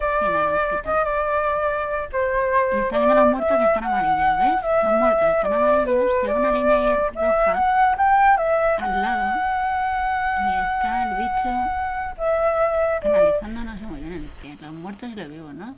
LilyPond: \new Staff \with { instrumentName = "flute" } { \time 4/4 \tempo 4 = 143 d''2 dis''8 d''4.~ | d''4 c''2 d''4 | e''4 fis''2 e''4~ | e''4 d''4 b'4 d''4~ |
d''4 e''4 fis''4 g''4 | e''4 fis''2.~ | fis''1~ | fis''4 e''2 d''4 | }